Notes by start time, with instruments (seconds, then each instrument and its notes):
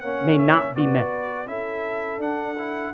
0.00 tuba A#3, trombone C#4, horn C#5, trumpet F#5
0.37 trumpet E5
0.74 tuba B3, trombone F#4, horn B4, trumpet D5
1.45 tuba C#4, trombone E4, horn A4, trumpet E5
2.18 tuba D4, trombone D4, trumpet F#5
2.58 trombone E4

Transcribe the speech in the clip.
may not be met.